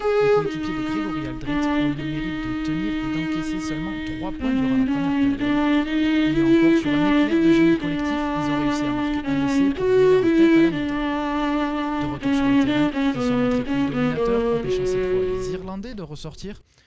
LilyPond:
\new Staff \with { instrumentName = "viola" } { \time 4/4 \tempo 4 = 123 gis'4 dis'2 d'4 | dis'1~ | dis'4 c'4 cis'4 d'4 | dis'4 e'4 d'4 e'4 |
d'2. cis'4 | fis'4 e'4 d'2~ | d'4 cis'4 d'8 cis'8 b4 | cis'8 b8 ais4 fis2 | }